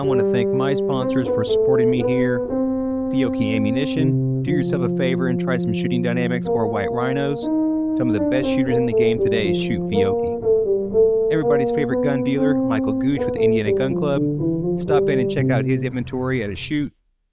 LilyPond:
\new Staff \with { instrumentName = "tuba" } { \time 4/4 \tempo 4 = 121 g2 c'8 b8 a4 | b4 c'2. | c4 f2.~ | f4 ais2 dis'4~ |
dis'8 d'8 c'8 ais8 a8 g8 f4 | ais4 a8 g8 a4 ais4 | b4 c'4. b8 a8 g8 | f8 d8 e8 f8 g4 c4 | }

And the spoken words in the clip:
want to thank my sponsors for supporting me here. Fiocchi Ammunition. Do yourself a favor and try some shooting dynamics or white rhinos. Some of the best shooters in the game today shoot Fiocchi. Everybody's favorite gun dealer, Michael Gooch with Indiana Gun Club. Stop in and check out his inventory at a shoot.